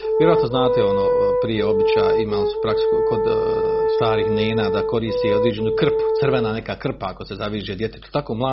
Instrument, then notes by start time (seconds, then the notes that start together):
horn
0.00 A4
0.49 B4
1.54 A4
2.27 G#4
2.53 A4
5.05 B4
5.57 A4